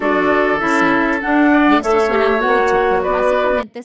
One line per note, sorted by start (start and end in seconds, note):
0.00 0.60 D4
0.00 0.59 F#4
0.00 1.50 A4
0.00 0.59 D5
0.59 1.21 C#4
0.59 1.20 E4
0.59 1.20 E5
1.20 1.81 D4
1.20 1.83 D4
1.20 1.81 F#5
1.52 1.82 D5
1.82 2.43 A3
1.82 2.10 A4
1.82 3.02 C#5
1.82 2.40 E5
2.10 2.38 G4
2.38 3.59 F#4
2.38 3.01 F#5
2.46 3.04 A#3
3.02 3.63 B3
3.02 3.63 B4
3.02 3.63 D5